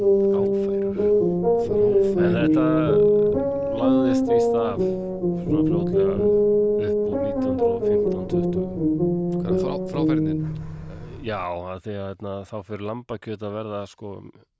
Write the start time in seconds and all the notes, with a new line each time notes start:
0.00 G3
0.97 G#3
1.20 F3
1.43 A#3
1.68 G#3
1.90 G3
2.14 F3
2.38 D#3
2.86 G#3
3.33 C#4
3.80 C4
4.27 A#3
4.77 F#3
5.21 F3
5.48 D#3
5.69 F3
5.92 G3
6.17 G#3
7.12 C#4
7.35 C4
7.58 A#3
7.80 G#3
8.04 F#3
8.31 F3
8.54 F#3
8.76 D#3
8.98 F3
9.48 F#3
9.94 D#3